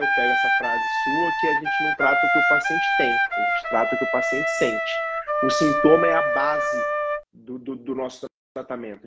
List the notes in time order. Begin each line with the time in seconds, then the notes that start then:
0.00 G5
0.62 A5
1.64 G5
1.99 F5
2.63 G5
3.30 F5
3.64 E5
5.26 D5